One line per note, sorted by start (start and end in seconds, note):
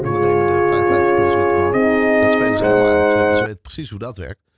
0.00 0.86 C#3
0.00 1.73 F4
0.00 2.60 G#4
0.00 1.72 C#5
0.88 1.72 C#4
1.72 2.58 C4
1.72 3.45 D#4
1.72 2.58 D#5
2.59 3.45 G#3
2.59 3.46 C5
2.59 3.46 F#5